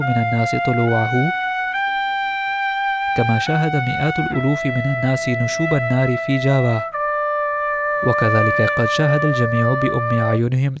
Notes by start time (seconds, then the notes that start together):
0.00 F5
0.87 F#5
1.73 G5
3.46 F#5
4.33 E5
6.92 D5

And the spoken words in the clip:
من الناس طلوعه. كما شاهد مئات الألوف من الناس نشوب النار في جافا وكذلك قد شاهد الجميع بأم أعينهم